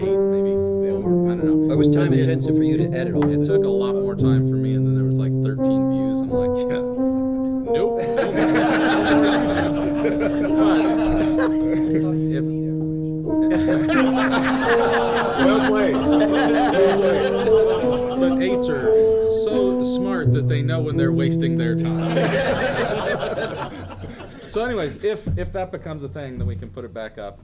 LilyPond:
\new Staff \with { instrumentName = "tuba" } { \time 4/4 \tempo 4 = 86 g4. f8 dis8 d8 c8 dis8 | f8 d8 g4 c2 | c'4 b4 c'4 ais4 | dis'4 d'2 dis'4~ |
dis'4 dis2 dis'4 | c'4 ais4 c'4 d'4 | g4 a8 b8 c'8 b8 a4 | b4 b,4 e2 | }